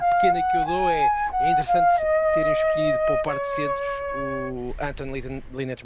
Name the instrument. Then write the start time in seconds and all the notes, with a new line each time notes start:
flute
0.00 F5
0.32 F#5
0.65 G#5
1.30 F#5
1.66 F5
1.97 D#5
3.25 C#5